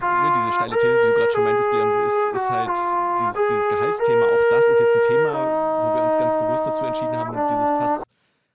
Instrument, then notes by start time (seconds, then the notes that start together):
trombone
0.01 F4
0.71 A#4
1.34 G#4
2.33 F#4
2.67 F4
3.35 G#4
3.99 A#4
5.32 D#4
7.33 D4